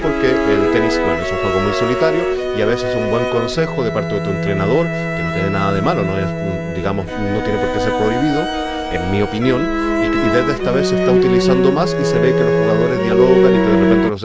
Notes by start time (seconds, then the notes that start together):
0.00 C#4 E4 G#4 E5
0.60 B3
1.19 A#3 F#4 C#5
2.35 B3 B4 D#5
3.55 E3 G#4 E5
7.05 B3 D#4 F#5
8.24 A#3
9.40 G#3 E4 E5
10.57 F#3 F#4 D#5
11.21 C#5
11.75 E3 G#4
12.93 F#3 F#4 A#4
13.53 E4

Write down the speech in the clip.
porque el tenis, bueno, es un juego muy solitario y a veces un buen consejo de parte de tu entrenador, que no tiene nada de malo, no es, mm, digamos, no tiene por qué ser prohibido, en mi opinión, y, y desde esta vez se está utilizando más y se ve que los jugadores dialogan y que de repente los